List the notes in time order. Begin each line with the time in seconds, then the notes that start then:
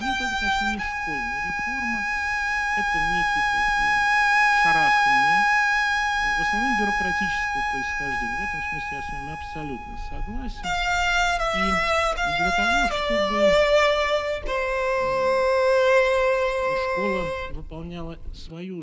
0.00 G5
0.78 G#5
10.63 F5
11.39 E5
12.17 F5
12.90 D5
14.46 C5